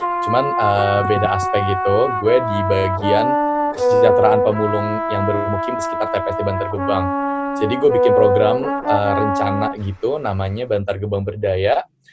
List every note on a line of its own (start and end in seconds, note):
0.00 0.75 F4
0.77 2.25 F#4
2.25 3.00 E4
3.00 3.75 D4
3.76 4.51 B3
4.51 6.75 E4
6.75 7.87 C#4
7.87 8.62 B3
8.64 8.82 C#4
8.83 9.02 D4
9.02 9.77 C#4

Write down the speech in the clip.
Cuman uh, beda aspek gitu. Gue di bagian kesejahteraan pemulung yang bermukim di sekitar TPSD Bantar Gebang. Jadi gue bikin program uh, rencana gitu, namanya Bantar Gebang Berdaya.